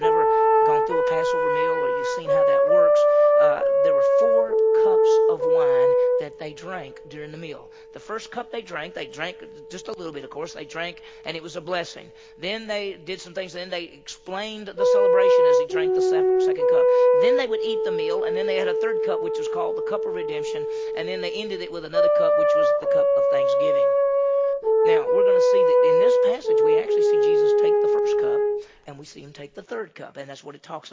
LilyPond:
\new Staff \with { instrumentName = "horn" } { \time 4/4 \tempo 4 = 67 a'4 b'4. cis''8 d''4 | cis''4 a'4 b'4 a'4~ | a'1~ | a'1~ |
a'8 b'4 fis'4 b'4 a'8~ | a'1~ | a'8 d''4 cis''2 a'8 | b'4. a'8 gis'2 | }